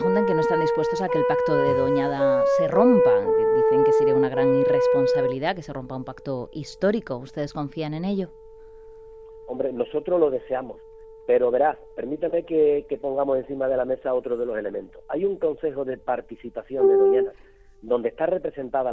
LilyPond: \new Staff \with { instrumentName = "horn" } { \time 4/4 \tempo 4 = 111 ais'2 b'2 | cis''4 b'4 a'2 | b'2 a'2~ | a'1~ |
a'1~ | a'1~ | a'1~ | a'2. g'4 | }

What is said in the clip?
Junta en que no están dispuestos a que el pacto de Doñada se rompa. Dicen que sería una gran irresponsabilidad que se rompa un pacto histórico. ¿Ustedes confían en ello? Hombre, nosotros lo deseamos. Pero verás, permítame que, pongamos encima de la mesa otro de los elementos. Hay un consejo de participación de Doñana, donde está representada